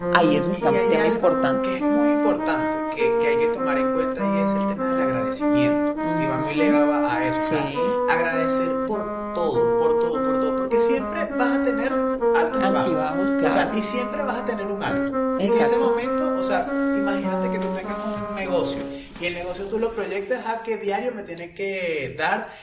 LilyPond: \new Staff \with { instrumentName = "bassoon" } { \time 4/4 \tempo 4 = 101 f4 ais4 c'4 d'4 | dis'4 ais4 c'4 g4 | c'4 d'4 dis'4 d'4 | dis'4 b4 c'4 gis4 |
ais4 c'4 ais8 gis8 cis'4 | c'8 ais8 c'4 cis'4 gis4~ | gis4 cis'8 c'8 ais4 c'4 | cis'4 fis4 gis4 cis4 | }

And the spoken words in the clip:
Ahí es donde está un tema importante. Que es muy importante, que, que, hay que tomar en cuenta y es el tema del agradecimiento. Uh -huh. Y va muy ligado a eso. Sí. O sea, agradecer por todo, por todo, por todo. Porque siempre vas a tener altos y bajos. Altibajos, claro. O sea, y siempre vas a tener un alto. Y en ese momento, o sea, imagínate que tú tengas un negocio y el negocio tú lo proyectas a que diario me tiene que dar